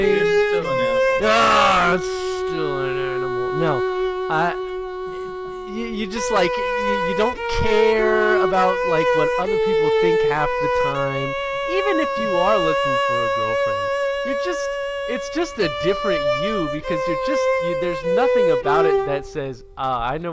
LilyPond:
\new Staff \with { instrumentName = "violin" } { \time 4/4 \tempo 4 = 100 gis'4 c''4 cis''4 fis'4~ | fis'1~ | fis'2~ fis'16 b'4.~ b'16~ | b'16 ais'4 fis'4 b'4. a'16~ |
a'4~ a'16 b'4 cis''4.~ cis''16~ | cis''1~ | cis''2 d''2 | c''2 b'4 g'4 | }